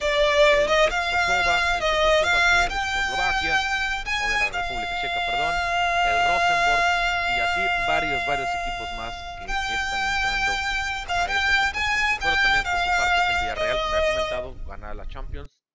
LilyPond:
\new Staff \with { instrumentName = "violin" } { \time 4/4 \tempo 4 = 133 d''4. dis''8 f''2 | dis''4 f''4 g''2~ | g''4 gis''4 f''2~ | f''1~ |
f''1~ | f''4 g''2.~ | g''8 f''8 g''4 gis''4 g''4 | f''2 dis''2 | }